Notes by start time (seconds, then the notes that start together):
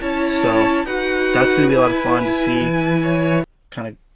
0.00 C#4 E4 C#5 A5
0.84 D#4 F#4 B4 F#5
1.69 E4 G#5
2.60 E3
3.02 C#5